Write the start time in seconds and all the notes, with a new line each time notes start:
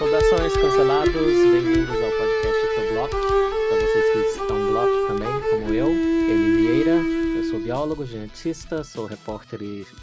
0.00 A4
0.40 G4
1.01 F4
1.15 E4
1.24 F4
1.64 E4
1.89 A4
3.11 G4
3.51 A4
4.38 G4
5.24 G#4
5.42 A4
5.65 E4